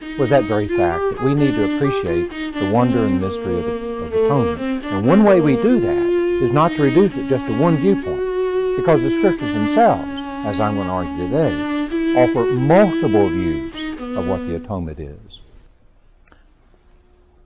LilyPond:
\new Staff \with { instrumentName = "viola" } { \time 4/4 \tempo 4 = 131 dis'4. f'8 g'8 gis'8 d'4 | g'8 f'8 dis'8 d'8 c'4 ais4~ | ais4 a8 ais8 c'8 d'8 c'8 ais8~ | ais8 f'2 dis'4 cis'8~ |
cis'4. fis'2 e'8~ | e'8 d'4 cis'2~ cis'8~ | cis'4 d'4 e'4 fis'8 e'8~ | e'2 dis'8 b4. | }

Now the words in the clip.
was that very fact that we need to appreciate the wonder and mystery of the of atonement. And one way we do that is not to reduce it just to one viewpoint, because the scriptures themselves as I'm going to argue today, offer multiple views of what the atonement is.